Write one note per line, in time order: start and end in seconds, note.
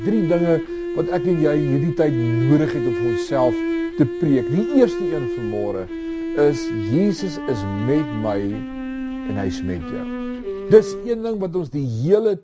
0.00 0.65 E4
0.67 1.96 F4
1.96 2.61 E4
2.61 3.27 F4
3.27 3.91 E4
3.91 5.87 F4
5.88 7.17 E4
7.17 8.48 D4
8.50 9.80 C4
9.80 10.43 B3
10.43 11.08 G3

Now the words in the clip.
3 dinge wat ek en jy hierdie tyd nodig het om vir onsself te preek. Die eerste een vanmôre is Jesus is met my en hy's met jou. Dis een ding wat ons die hele